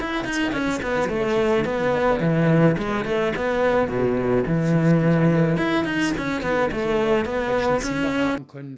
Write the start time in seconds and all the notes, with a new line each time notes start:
0.00 E4
0.24 D#4
0.52 C#4
0.82 B3
1.08 A3
1.64 B3
2.20 E3
2.77 G#3
3.05 A3
3.35 B3
3.88 B2
4.46 E3
5.56 E4
5.84 D#4
6.17 C#4
6.42 B3
6.71 A3
7.25 B3
7.82 C#4